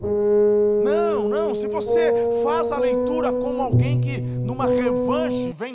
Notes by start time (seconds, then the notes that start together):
0.01 G#3
1.85 A#3
2.74 B3
3.71 B2
4.60 B3